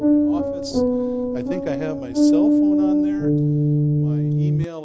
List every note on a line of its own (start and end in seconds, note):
0.00 0.36 D4
0.36 0.71 C#4
0.73 1.45 B3
1.45 2.13 C#4
2.13 3.19 D4
3.19 4.62 D3